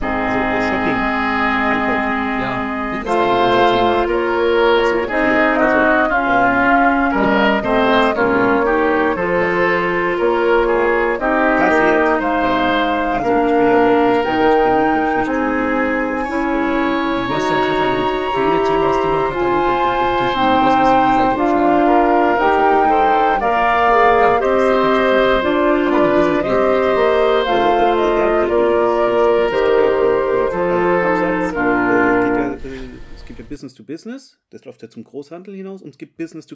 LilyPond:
<<
  \new Staff \with { instrumentName = "flute" } { \time 4/4 \tempo 4 = 59 dis''2. f''4 | cis''4 dis''4 f''4 dis''4 | cis''4 c''4 cis''4 dis''4 | f''2 g''4 gis''4~ |
gis''4 ais''2 gis''4 | g''4 f''4 g''4 f''4 | dis''4 d''4 dis''4 f''8 dis''8 | d''4 c''2 ais'4 | }
  \new Staff \with { instrumentName = "oboe" } { \time 4/4 gis'2. c''4 | ais'4 gis'8 fis'8 f'4 ais'8 c''8 | f'8 g'8 a'4 ais'8 gis'8 g'4 | c''4 ais'2 gis'4 |
cis''2~ cis''8 c''4.~ | c''4. ais'4 c''8 d''4 | c''4. b'8 c''2 | ais'2 a'4 f'4 | }
  \new Staff \with { instrumentName = "clarinet" } { \time 4/4 c'2. f'4~ | f'4 dis'4 cis'4. c'8 | cis'8 dis'8 f'2 dis'4~ | dis'4 d'4 dis'2 |
e'4 fis'4 g'4 f'4 | dis'4 f'4 g'8 a'8 ais'8 gis'8 | g'4 f'4 g'4 f'4~ | f'4 g'4 f'8 dis'8 d'4 | }
  \new Staff \with { instrumentName = "bassoon" } { \time 4/4 gis,4 gis2 a4 | ais4 c'4 cis'4 g8 a8 | ais4 f4 ais4 c'8 ais8 | gis4 ais4 dis4 c'4 |
cis'4 dis'4 e'4 f'4 | c'4 d'4 dis'4 ais4 | c'4 d'4 c'8 ais8 a4 | ais4 dis4 f4 ais,4 | }
>>